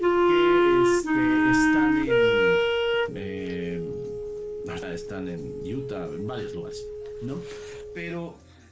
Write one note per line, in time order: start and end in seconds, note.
0.00 1.02 F4
1.03 2.04 D#4
2.06 3.08 A#4
3.08 8.13 G#4